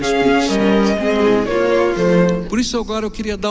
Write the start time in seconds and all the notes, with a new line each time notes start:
0.00 C#4 G#4 F5
0.47 G3 A#4 D#5
0.97 G#3 C4 G#4
1.45 A#3 F4 C#5
1.95 F3 A3 C5